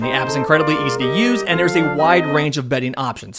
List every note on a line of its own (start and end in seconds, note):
0.00 0.49 C4
0.00 0.49 D#4
0.00 0.26 G4
0.00 0.50 C5
0.26 0.50 A4
0.49 0.74 A#3
0.49 1.00 F4
0.49 1.47 A#4
0.49 0.99 D5
0.75 0.99 G#3
0.99 1.49 G3
0.99 1.47 G4
0.99 1.48 D#5
1.47 2.00 F3
1.47 1.72 C4
1.47 1.97 A4
1.47 1.98 F5
1.75 1.97 D4
1.97 2.45 C4
1.97 2.45 D#4
1.97 2.23 G4
1.97 2.45 D#5
2.23 2.45 A4